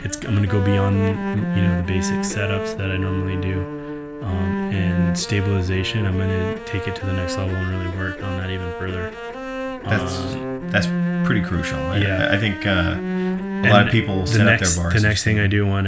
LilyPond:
\new Staff \with { instrumentName = "cello" } { \time 4/4 \tempo 4 = 130 d'8 cis'8 b4 a8 g8 f4 | g4 a4 d2~ | d4~ d16 g4 f4 ais8.~ | ais16 ais,4 a4 ais4 c'8.~ |
c'16 f'8 e'8 d'8 c'8 ais4 a8 ais16~ | ais16 c'4 c4.~ c16 f4~ | f4 c'4 d'4 dis'4 | fis4 g4 d2 | }